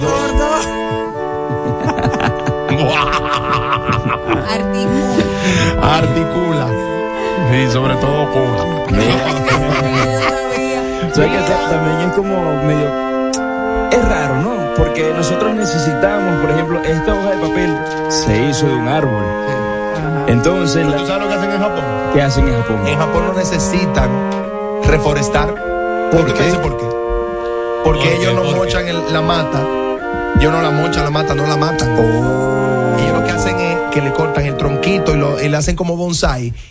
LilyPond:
<<
  \new Staff \with { instrumentName = "clarinet" } { \time 4/4 \tempo 4 = 54 cis''4 d''2.~ | d''4 e''4 c''4 d''4 | e''2 f''4 e''4 | f''4 d''8 dis''8 f''4 g''4~ |
g''4 gis''4 f''2~ | f''4 dis''2 f''4 | d''2 dis''4 f''4 | g''4 f''2 dis''4 | }
  \new Staff \with { instrumentName = "horn" } { \time 4/4 a'1 | b'2 a'4 g'4~ | g'1 | a'4 f'4 ais'4. gis'8 |
ais'4 c''4 gis'4 cis''4~ | cis''2. c''4 | ais'2 gis'8 g'8 f'4 | ais'4 c''4 ais'8 gis'8 g'4 | }
  \new Staff \with { instrumentName = "saxophone" } { \time 4/4 e'4 fis'2. | g'4 e'2 d'4 | c'2 d'4 c'4~ | c'4 ais4. f'8 dis'4~ |
dis'2 cis'4 gis'4 | ais'2 gis'4 f'4~ | f'2 dis'4 ais'8 gis'8 | g'8 dis'4 d'16 c'16 d'4 ais4 | }
  \new Staff \with { instrumentName = "cello" } { \time 4/4 a4 d2. | g4 gis4 a4 b4 | c'2 b4 c'4 | a4 ais8 c'8 d'4 dis'4 |
dis4 gis4 cis'4. c'8 | ais8 gis8 g4 gis4 a4 | ais2 c'4 d'4 | dis'4 gis4 ais4 dis4 | }
>>